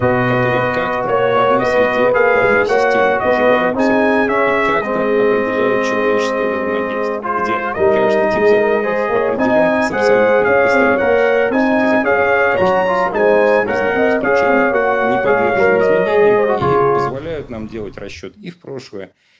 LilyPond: <<
  \new Staff \with { instrumentName = "trumpet" } { \time 4/4 \tempo 4 = 112 dis''2 cis''4 dis''4 | f''4 fis''4 dis''4 gis''4 | e''4 dis''2.~ | dis''4. c''4 dis''4.~ |
dis''4. gis''4 fis''4 f''8~ | f''8 fis''4 gis''4 f''4 ais''8~ | ais''8 gis''4 fis''4 f''4 fis''8~ | fis''8 f''4 dis''4. cis''4 | }
  \new Staff \with { instrumentName = "horn" } { \time 4/4 b'2 cis''4 b'4~ | b'4 cis''4 b'4 gis'4~ | gis'1~ | gis'2~ gis'8 ais'4 gis'8 |
ais'8 c''8 cis''8 dis''4 c''4 cis''8~ | cis''4. dis''4 cis''4.~ | cis''8 c''4 cis''8 dis''8 cis''4.~ | cis''2~ cis''8 c''8 gis'4 | }
  \new Staff \with { instrumentName = "trombone" } { \time 4/4 fis'1 | gis'4 fis'2 dis'4 | cis'4 c'2.~ | c'4. f'4 dis'4.~ |
dis'8 gis'4 dis'4 gis'4.~ | gis'8 ais'4 dis'4 gis'4 fis'8 | f'8 dis'4 ais'4 gis'4 fis'8~ | fis'8 gis'8 ais'4 gis'8. fis'16 f'4 | }
  \new Staff \with { instrumentName = "tuba" } { \time 4/4 b,4 b4 ais4 b4 | ais8 gis8 ais4 b4 c'4 | cis'4 gis2.~ | gis2~ gis8 g4 gis8~ |
gis4 ais8 c'4 gis4 cis'8 | c'8 ais4 c'4 cis'4 fis8~ | fis8 gis4 ais8 c'8 cis'8 c'8 ais8~ | ais8 gis8 fis4 gis4 cis4 | }
>>